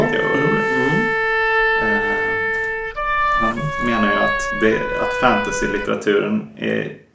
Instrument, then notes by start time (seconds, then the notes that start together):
oboe
0.00 A4
2.95 D5
3.55 C#5
4.70 B4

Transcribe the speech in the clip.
tyckte jag var rolig. Mm. Eh, han menar ju att, det, att fantasy-litteraturen är